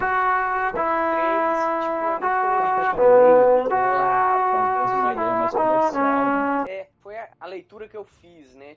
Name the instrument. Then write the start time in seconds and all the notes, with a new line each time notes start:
trombone
0.00 F#4
0.76 E4
2.21 F#4
2.96 B3
3.70 F#4
5.16 E4
5.57 D#4
5.93 C#4